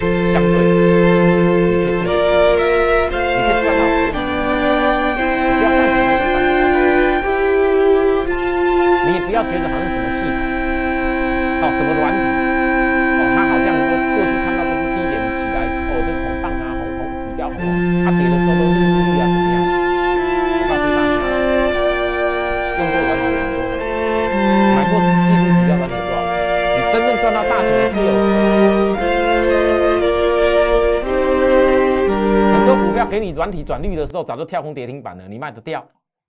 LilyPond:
<<
  \new Staff \with { instrumentName = "violin" } { \time 4/4 \tempo 4 = 58 c''2 d''8 e''8 f''8 a''8 | g''1 | a''4 g''2.~ | g''1~ |
g''4 a''2.~ | a''4 g''2 a''4~ | a''4 f''2 dis''4 | f''8 dis''8 d''4 c''4 ais'4 | }
  \new Staff \with { instrumentName = "violin" } { \time 4/4 a'2 ais'4 c''4 | d''4 c''4. b'8 c''4~ | c''1~ | c''1~ |
c''1 | d''2 c''2~ | c''4 d''4. c''8 ais'4 | c''4 ais'4 g'2 | }
  \new Staff \with { instrumentName = "viola" } { \time 4/4 f'2.~ f'8 e'8 | d'4 e'4 f'4 g'4 | f'4 e'2.~ | e'1~ |
e'4 f'2.~ | f'2 e'4 f'4~ | f'2. g'4 | f'2 dis'4 d'4 | }
  \new Staff \with { instrumentName = "cello" } { \time 4/4 f2 ais4 a4 | b4 c'4 d'4 e'4 | f'4 c'2.~ | c'1~ |
c'4 f2 f'8 e'8 | d'8 c'8 ais2 a8 g8 | f4 ais4. a8 g4 | a4 ais4 c'4 g4 | }
>>